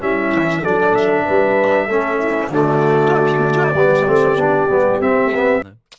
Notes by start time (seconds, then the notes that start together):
0.00 G3 C#4 E4 E5
0.32 E3
0.62 F#3 D4 A4 D5
0.95 E5
1.24 G3 B4
1.86 A3 C#4 A4
2.18 E4
2.49 D3 A3 F#4 D5
3.73 G3 B3 G4
4.06 A3 C4
4.36 B3 D4
4.69 G3 B3
5.00 C4 E5
5.34 B3